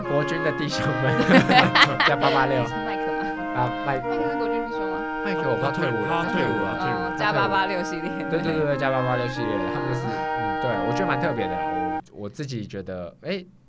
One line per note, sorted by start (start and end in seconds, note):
0.00 0.67 C#3
0.00 0.67 F4
0.00 0.69 G#4
0.00 0.69 C#5
0.67 1.01 C4
0.67 2.02 D#4
0.67 1.35 G4
0.67 1.34 D#5
1.04 1.36 A#3
1.34 2.03 G#3
1.34 2.01 C5
1.34 2.67 F5
2.01 2.68 A#3
2.01 2.68 D4
2.01 3.34 A#4
2.68 3.35 D#3
2.68 4.02 D#4
2.68 3.36 G5
3.35 4.01 G#3
3.35 4.01 C5
3.35 4.70 F5
4.01 4.67 A#3
4.01 4.69 D4
4.01 8.68 A#4
4.67 7.33 D#3
4.67 9.37 D#4
4.67 8.66 G5
7.33 8.00 D#4
8.02 8.68 C#4
8.66 9.33 C4
8.66 9.35 C5
8.66 9.99 G#5
9.33 9.99 D4
9.33 10.01 F4
9.33 12.00 A#4
10.01 10.66 D#4
10.01 10.70 D#4
10.01 10.67 G5
10.66 11.32 A#3
10.66 11.37 D4
10.66 11.34 G#5
11.35 12.00 D#4
11.35 12.00 G5